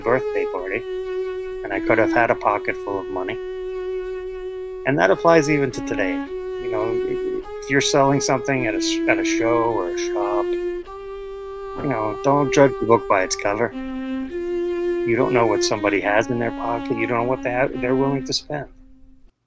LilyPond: \new Staff \with { instrumentName = "viola" } { \time 4/4 \tempo 4 = 105 gis'4 fis'2 e'4 | fis'1~ | fis'4 gis'4 cis'4 fis'4~ | fis'4 gis'2 e'4~ |
e'4 f'2 g'4~ | g'1 | c'4 f'4. fis'8 f'8 dis'8 | cis'2. c'4 | }